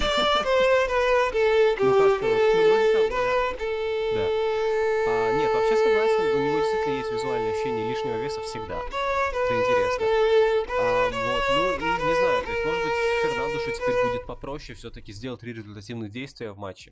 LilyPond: \new Staff \with { instrumentName = "violin" } { \time 4/4 \tempo 4 = 135 d''4 c''4 b'4 a'4 | g'4 a'2 b'4 | a'1~ | a'1~ |
a'2.~ a'8 b'8 | cis''4 b'4. a'4. | b'4 cis''4. ais'8 b'4 | ais'2. b'4 | }